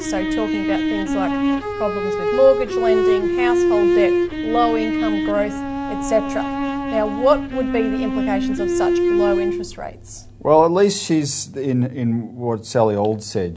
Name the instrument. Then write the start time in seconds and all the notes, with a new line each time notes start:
viola
0.00 D#4
1.06 C#4
1.60 G#4
2.69 F#4
3.20 F4
4.31 D#4
5.34 C#4
7.50 C4
8.57 F4